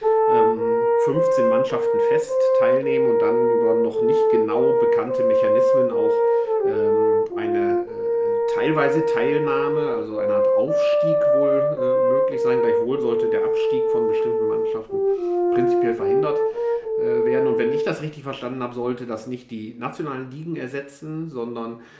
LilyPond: \new Staff \with { instrumentName = "horn" } { \time 4/4 \tempo 4 = 107 a'4 ais'4 c''4 ais'4 | c''4 ais'2 a'4 | ais'4 c''4. ais'4 a'16 g'16 | a'4 f'4 ais'2~ |
ais'2 c''4 d''4~ | d''4 c''4 ais'4 a'4~ | a'2~ a'8 g'8 f'4~ | f'8 g'8 a'8 ais'8 a'2 | }